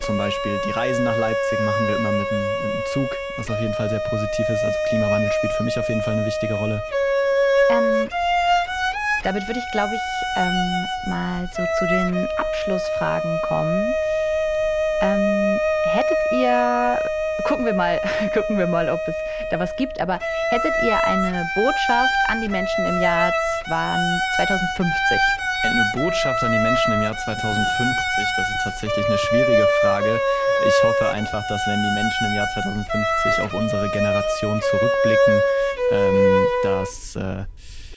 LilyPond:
\new Staff \with { instrumentName = "violin" } { \time 4/4 \tempo 4 = 52 cis''2. dis''4~ | dis''2 cis''4 f''8 fis''16 gis''16 | fis''2 e''8 dis''4.~ | dis''1~ |
dis''4. e''4 g''4 e''8~ | e''8 fis''4 g''8 fis''8 e''4 fis''8~ | fis''4 d''4 cis''4 fis''4~ | fis''8 e''8 dis''4 cis''4 b'4 | }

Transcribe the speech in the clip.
zum Beispiel die Reisen nach Leipzig machen wir immer mit dem, mit dem, Zug, was auf jeden Fall sehr positiv ist. Also Klimawandel spielt für mich auf jeden Fall eine wichtige Rolle. Ähm, damit würde ich, glaube ich, ähm, mal so zu den Abschlussfragen kommen. Ähm, hättet ihr, gucken wir mal, gucken wir mal, ob es da was gibt, aber hättet ihr eine Botschaft an die Menschen im Jahr 2050? Eine Botschaft an die Menschen im Jahr 2050, das ist tatsächlich eine schwierige Frage. Ich hoffe einfach, dass wenn die Menschen im Jahr 2050 auf unsere Generation zurückblicken, ähm, dass äh,